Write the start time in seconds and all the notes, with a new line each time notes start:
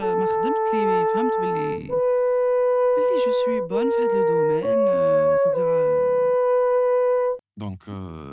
0.00 A4
1.88 B4
3.70 A#4
4.62 C#5
5.53 B4